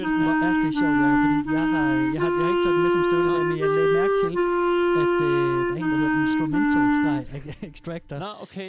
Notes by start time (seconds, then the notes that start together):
0.00 D#4
0.72 D4
1.44 D#4
2.17 F4
3.58 G4
4.33 F4
5.77 D#4
6.49 D4